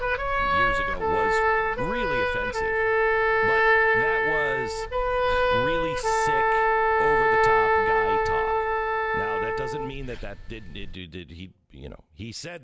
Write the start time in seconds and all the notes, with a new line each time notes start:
0.00 B4
0.17 C#5
1.00 A4
1.76 B4
2.53 A4
4.91 B4
6.03 A4